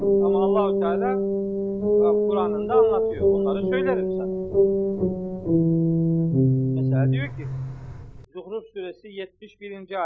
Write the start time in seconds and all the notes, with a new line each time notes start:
0.00 G3
1.80 G#3
2.70 A3
3.19 G3
3.60 F#3
4.53 G3
4.99 F#3
5.45 E3
6.32 C3